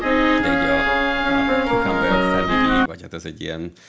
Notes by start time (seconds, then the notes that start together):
0.00 C4 D#4 G#4 D#5
0.41 C#4 F5
0.84 C#3
1.22 C#4
1.47 C4
1.65 A#3 A#4
1.84 G#3
2.07 F#3 D#5
2.46 G#3 C4 G#4
2.68 F#4